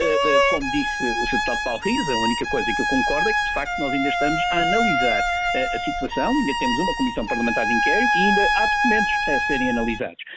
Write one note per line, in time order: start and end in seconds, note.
0.00 0.60 C#5
0.61 1.81 G#5
1.81 2.42 A#5
2.44 3.65 G#5
3.65 6.07 F5
6.09 7.27 A#5
7.27 9.99 G#5